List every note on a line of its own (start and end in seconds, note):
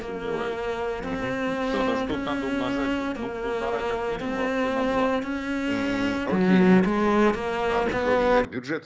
0.00 1.03 A#3
1.03 2.08 C4
2.10 3.15 C#4
3.15 4.20 A#3
4.20 5.22 C4
5.22 6.27 C#4
6.31 6.84 F#3
6.85 7.34 G#3
7.34 7.87 A#3
7.92 8.44 B3